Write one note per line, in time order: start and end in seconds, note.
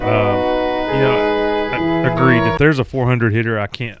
0.00 0.87 B3
0.00 1.71 D#4
0.00 0.85 F#4
0.00 2.16 B4
0.87 1.74 G#3
0.87 2.17 G#4
1.75 2.57 E3
1.75 2.57 E4
2.16 2.57 A#4
2.16 2.57 C#5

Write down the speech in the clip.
Um, you know, agreed. If there's a 400 hitter, I can't.